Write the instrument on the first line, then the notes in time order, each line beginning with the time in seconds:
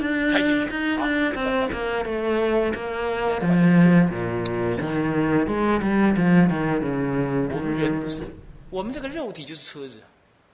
cello
0.00 D4
0.70 D#4
0.99 D4
1.35 C4
1.72 A#3
2.05 A3
2.74 A#3
3.41 F3
4.09 A#2
4.80 D#3
5.47 G#3
5.82 G3
6.16 F3
6.49 D#3
6.81 C#3
7.52 D#3